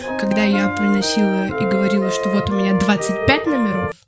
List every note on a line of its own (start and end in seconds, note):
0.00 0.73 C5
0.00 0.25 G#5
0.07 0.50 C4
0.07 0.50 D#4
0.29 0.52 G5
0.50 0.98 D4
0.50 0.99 F4
0.50 1.01 F5
0.76 1.49 A#4
0.99 1.48 D#4
0.99 1.47 D#4
0.99 1.50 G5
1.47 2.48 A3
1.47 1.95 C4
1.47 2.48 C5
1.47 1.99 F5
1.96 2.93 F4
1.96 2.49 D#5
2.48 2.97 A#3
2.48 3.70 A#4
2.48 2.97 D5
2.95 3.19 G3
2.95 3.44 G4
2.95 3.45 D#5
3.19 3.43 A3
3.45 3.92 A#3
3.45 3.92 F4
3.45 3.92 D5
3.71 3.92 A4